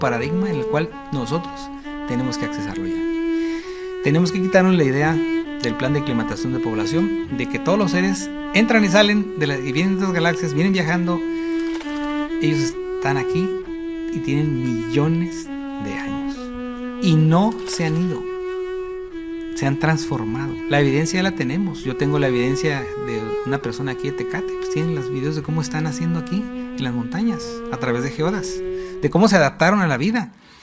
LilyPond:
\new Staff \with { instrumentName = "viola" } { \time 4/4 \tempo 4 = 66 a4 cis'4 d'4 e'4 | fis'4. e'8 d'4 e'4 | cis'4 d'4 fis'2 | e'4 d'8 e'8 fis'4 e'4~ |
e'4 cis'4 b4 fis'4~ | fis'4 e'2. | fis'4 gis'4 fis'2 | b2 ais4 fis4 | }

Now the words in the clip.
paradigma en el cual nosotros tenemos que accesarlo ya. Tenemos que quitarnos la idea del plan de aclimatación de población, de que todos los seres entran y salen de la, y vienen de otras galaxias, vienen viajando, ellos están aquí y tienen millones de años y no se han ido, se han transformado. La evidencia la tenemos. Yo tengo la evidencia de una persona aquí de Tecate. Pues tienen los videos de cómo están haciendo aquí en las montañas, a través de geodas. De cómo se adaptaron a la vida.